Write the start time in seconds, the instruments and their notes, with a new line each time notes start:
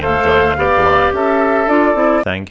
0.00 bassoon A3, clarinet A4, oboe C5, flute F5
0.56 bassoon B3, clarinet G4, oboe D5
1.12 bassoon C#4, oboe A4, flute E5
1.66 bassoon D4, clarinet F4, flute D5
1.94 bassoon C4, clarinet E4